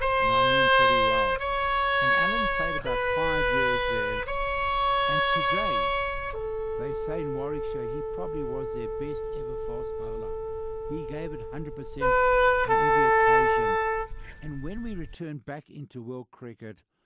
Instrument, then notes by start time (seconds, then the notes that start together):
oboe
0.00 C5
1.39 C#5
2.85 B4
4.26 C#5
6.33 A4
12.00 B4
12.68 A4